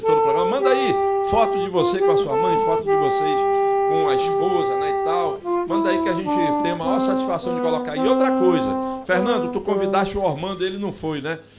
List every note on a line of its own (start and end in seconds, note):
0.00 0.56 A4
0.56 1.69 G4
1.71 1.96 F4
1.96 2.25 G4
2.27 2.83 A4
2.83 5.37 G4
5.41 5.66 F4
5.66 6.22 E4
6.22 6.78 D4
6.80 7.37 C4
7.39 7.91 B3
7.91 9.05 C4
9.08 9.60 B3
9.60 10.17 G3